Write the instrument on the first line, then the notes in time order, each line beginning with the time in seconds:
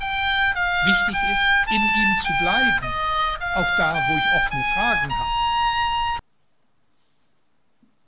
oboe
0.00 G5
0.55 F5
1.13 G5
1.66 A5
2.24 G5
2.81 D#5
3.40 F5
3.93 G5
4.51 G#5
5.09 A#5